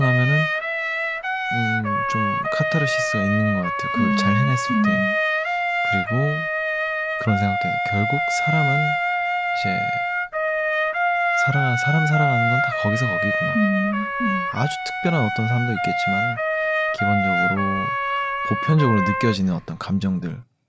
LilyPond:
\new Staff \with { instrumentName = "trumpet" } { \time 4/4 \tempo 4 = 99 dis''4 e''4 fis''4 cis''4 | dis''2 cis''2 | dis''4 f''4 dis''2 | f''1~ |
f''4 dis''4 f''4 fis''4 | f''4 dis''2 cis''4 | fis''2 f''4 dis''4 | f''4 cis''2 c''4 | }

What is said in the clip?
나면은 음, 좀 카타르시스가 있는 것 같아요. 그걸 음. 잘 해냈을 때. 음. 그리고 그런 생각도 해요. 결국 사람은 이제 살아, 사람 살아가는 건다 거기서 거기구나. 음. 음. 아주 특별한 어떤 사람도 있겠지만은 기본적으로 보편적으로 느껴지는 어떤 감정들.